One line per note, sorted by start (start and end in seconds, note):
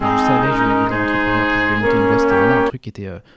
0.00 1.81 G#3
0.00 0.45 C4
0.00 0.90 D#4
0.00 0.44 G#4
0.44 0.89 C#4
0.44 0.89 A#4
0.89 1.80 D#4
0.89 2.27 G#4
0.89 1.80 C5
1.81 2.70 A#3
1.81 2.70 C#4
1.81 2.70 C#5
2.28 2.70 G4